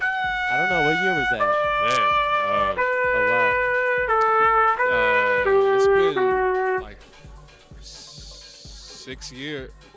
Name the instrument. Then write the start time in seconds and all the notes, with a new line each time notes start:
trumpet
0.00 F#5
1.39 D5
2.76 B4
4.08 A4
4.78 B4
5.45 G4
6.15 F#4